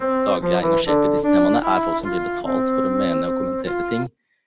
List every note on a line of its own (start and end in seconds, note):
0.00 0.40 C4
0.41 0.61 F3
0.61 0.81 E3
0.85 1.22 D3
1.22 1.61 D4
1.61 2.02 E4
2.03 2.43 F4
2.44 3.65 C4
3.65 4.06 F4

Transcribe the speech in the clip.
daglig er engasjert i disse temaene, er folk som blir betalt for å mene og kommentere ting